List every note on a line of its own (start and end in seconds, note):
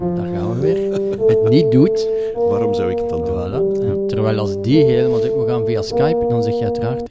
0.00 0.58 F3
0.59 1.18 G3
1.18 2.34 A3
2.34 3.51 A#3
3.52 4.70 G3
4.71 5.89 A3
5.90 7.06 A#3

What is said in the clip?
daar gaan we weer, het niet doet, Waarom zou ik het dan doen? voilà, en terwijl als die helemaal zegt, we gaan via Skype, dan zeg je uiteraard,